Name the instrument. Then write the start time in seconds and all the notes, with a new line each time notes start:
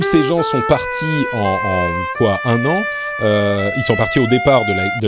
trumpet
0.00 G4
0.37 A4
0.73 B4
1.43 C5
2.14 D5
3.57 E5
4.28 F5